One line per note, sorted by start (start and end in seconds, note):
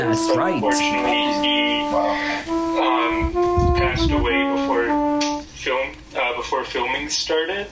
0.00 0.60 E4
0.60 2.42 D4
2.43 3.30 E4
3.30 3.91 F4
3.94 4.07 E4
4.07 4.22 D4
4.26 4.84 C#4
4.84 5.44 D4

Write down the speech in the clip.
That's but right. Unfortunately, he Wow. um, passed away before film uh, before filming started.